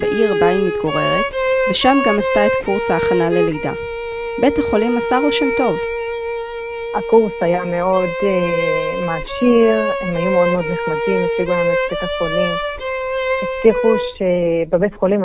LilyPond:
\new Staff \with { instrumentName = "violin" } { \time 4/4 \tempo 4 = 136 gis'2 cis''4 c''4 | cis''4 c''4 ais'4. gis'8 | ais'1~ | ais'1~ |
ais'2 c''2~ | c''4 cis''2 c''4 | ais'2 c''4 d''4~ | d''4 c''2 b'4 | }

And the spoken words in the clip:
בעיר בה היא מתגוררת, ושם גם עשתה את קורס ההכנה ללידה. בית החולים עשה רושם טוב. הקורס היה מאוד uh, מעשיר, הם היו מאוד מאוד נחמדים, הציגו לנו את בית החולים. הבטיחו שבבית חולים